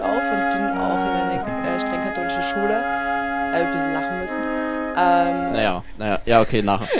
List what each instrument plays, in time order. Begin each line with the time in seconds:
0.00 bassoon C#4, clarinet C#4, oboe G#4, flute F5
0.72 bassoon F#3, oboe A#4, flute F#5
1.41 bassoon G#3, clarinet C4, oboe G#4, flute D#5
2.12 bassoon C#3, clarinet C#4, flute F5
3.54 bassoon C#4
4.23 bassoon C4, clarinet D#4, flute D#5
4.92 clarinet C#4, bassoon C#4, flute F5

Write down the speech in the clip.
auf und ging auch in eine äh, streng katholische Schule. Da ein bisschen lachen müssen. Ähm, naja, naja, ja, okay, nachher.